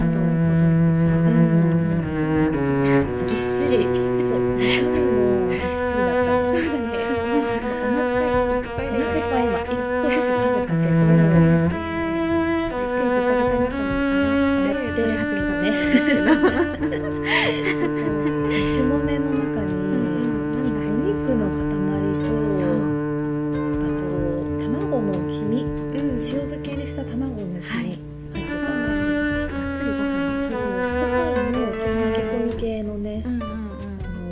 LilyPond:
\new Staff \with { instrumentName = "cello" } { \time 4/4 \tempo 4 = 59 e2 dis8 cis8 b,4~ | b,4. b4 ais4 b8~ | b8 ais4 b4 e4 e'8~ | e'8 b4 cis'4 d'4.~ |
d'8 d2.~ d8~ | d1~ | d1 | d'4 cis'4 b4 a4 | }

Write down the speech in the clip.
糸をほどいてさ、ううん。んぎっしり。そう中身もぎっしりだったね。そうだね。もう今お腹いっぱいおだよね。腹いっぱい今一個ずつ食べたけど食べてで手ベタベタになったので洗って取り始めたところなんですけど、そうそう。もち米の中にうんうん、何が入お肉の塊とあと卵の黄身。うん、塩漬けにした卵の黄はい身入ってたそうなんねです。がっつりご飯だね。ご飯もちょっと炊き込み系のね、うんうんうん。